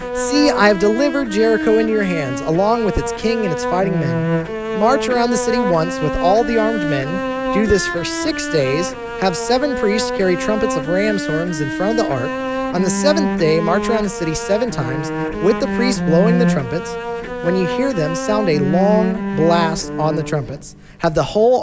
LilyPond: \new Staff \with { instrumentName = "cello" } { \time 4/4 \tempo 4 = 94 b4 e'4 dis'4 cis'4 | ais4 b4 e4 a4 | b4 c'4 d'4 c'4 | f'8 e'8 d'8 c'8 ais4 b4 |
c'4 d'4 dis'4 c'4 | g4 gis4 ais4 dis4 | gis8 g8 f4 ais4 b4 | c'4 fis4 g4 d4 | }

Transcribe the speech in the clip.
See, I have delivered Jericho into your hands, along with its king and its fighting men. March around the city once with all the armed men. Do this for six days. Have seven priests carry trumpets of ram's horns in front of the ark. On the seventh day, march around the city seven times with the priests blowing the trumpets. When you hear them, sound a long blast on the trumpets. Have the whole